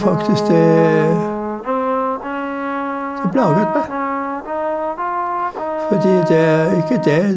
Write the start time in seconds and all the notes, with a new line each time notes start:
0.00 G#3
1.64 C4
2.22 C#4
3.34 D#4
3.88 C#4
4.44 D#4
4.97 F4
5.58 D#4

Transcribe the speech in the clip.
faktisk det Det plaget meg. Fordi det er ikke det.